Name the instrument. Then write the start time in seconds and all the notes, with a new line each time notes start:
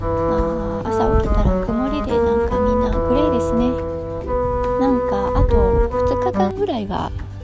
bassoon
0.00 E3
0.84 A3
1.24 G#3
1.45 F#3
1.66 G#3
2.08 A#3
2.48 B3
2.89 E3
4.26 B3
5.48 A#3
5.89 B3
6.33 G3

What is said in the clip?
まあ朝起きたら曇りでなんかみんなグレーですね なんかあと2日間ぐらいは